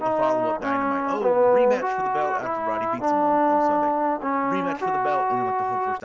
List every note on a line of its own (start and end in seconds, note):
0.00 0.60 D#4
0.60 1.20 C#4
1.22 1.81 B3
1.81 2.41 F#4
2.42 3.00 E4
3.00 4.20 D4
4.21 4.81 C#4
4.81 6.00 F#4